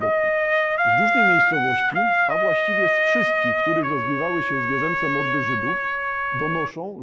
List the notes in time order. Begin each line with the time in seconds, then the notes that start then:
0.00 D#5
0.77 F5
1.52 F#5
1.94 F5
2.30 D#5
3.82 C#5